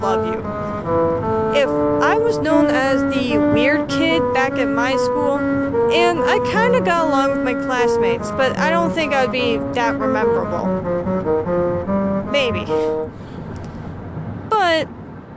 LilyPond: \new Staff \with { instrumentName = "bassoon" } { \time 4/4 \tempo 4 = 147 a4 gis4 e4 a4 | d2 d'4 cis'4 | d'4. cis'8 b4 cis'4 | b4 cis'4 ais4 b4 |
fis4 cis'2 ais4 | gis4 fis4 gis4 cis4 | cis'8 c'8 ais8 gis8 fis8 f8 fis8 dis8 | f4 g4 gis4 dis4 | }